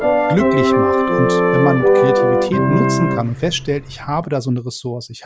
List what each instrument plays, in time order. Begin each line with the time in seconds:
0.00 tuba B3, trombone D4, horn D5, trumpet F5
0.36 trombone C4, tuba C4, horn G4, trumpet E5
0.72 trumpet D5
1.07 tuba F3, horn A4
1.79 tuba G3, trombone B3, horn G4
2.15 horn F4
2.51 tuba C3, trombone G3, horn E4, trumpet C5